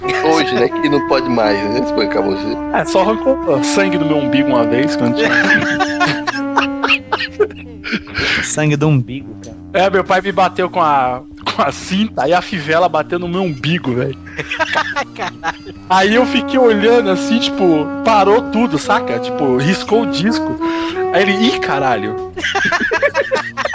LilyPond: \new Staff \with { instrumentName = "saxophone" } { \time 4/4 \tempo 4 = 86 fis'4 e'4 d'2 | e'4 d'2.~ | d'4 cis'4 d'2~ | d'1~ |
d'1~ | d'2. cis'4~ | cis'2. b4~ | b8 cis'8 dis'8 e'8 fis'2 | }